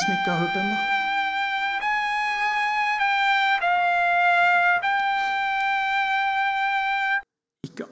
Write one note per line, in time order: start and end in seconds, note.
0.00 1.80 G5
1.80 2.99 G#5
2.99 3.59 G5
3.61 4.81 F5
4.82 7.22 G5